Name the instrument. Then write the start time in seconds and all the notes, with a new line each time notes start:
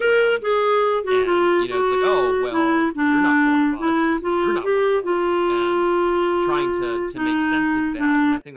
clarinet
0.00 A#4
0.41 G#4
1.04 F#4
1.25 F4
1.68 F#4
2.50 E4
2.94 D4
3.78 E4
4.21 F4
4.62 G4
5.03 F4
7.14 D#4
7.96 D4